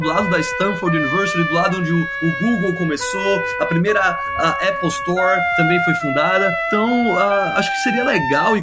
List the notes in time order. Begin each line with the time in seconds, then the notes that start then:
0.00 B4
0.85 D5
1.69 C#5
2.99 B4
3.87 C#5
5.15 F5
6.00 E5
6.86 F5
7.30 G5
8.12 A5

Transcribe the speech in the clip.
do lado da Stanford University, do lado onde o, o Google começou, a primeira a Apple Store também foi fundada. Então, uh, acho que seria legal e